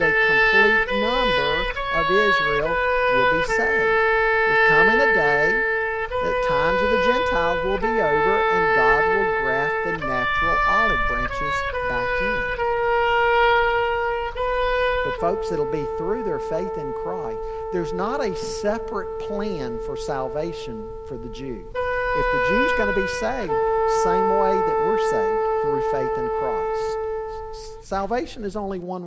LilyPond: \new Staff \with { instrumentName = "oboe" } { \time 4/4 \tempo 4 = 69 a'4 b'4 cis''4 b'4 | a'2. b'4~ | b'4 a'2~ a'8 d''8~ | d''4 cis''8 b'4 ais'4.~ |
ais'8 b'4 a'2~ a'8~ | a'1~ | a'4 b'2 a'4~ | a'1 | }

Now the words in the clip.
a complete number of Israel will be saved. There's coming a day that times of the Gentiles will be over and God will graft the natural olive branches back in. But, folks, it'll be through their faith in Christ. There's not a separate plan for salvation for the Jew. If the Jew's going to be saved, same way that we're saved through faith in Christ. Salvation is only one